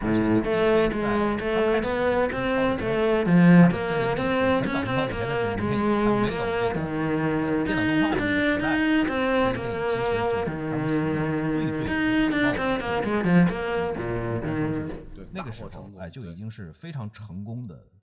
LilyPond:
\new Staff \with { instrumentName = "cello" } { \time 4/4 \tempo 4 = 129 a,4 a4 gis4 a4 | b4 c'4 a4 f4 | ais4 c'4 cis'8 c'8 ais4 | gis4. ais4 dis4.~ |
dis8 dis'4 d'4 dis'4 c'8~ | c'8 ais2 dis4.~ | dis4. dis'4 d'8 c'8 ais8 | gis8 f8 ais4 ais,4 dis4 | }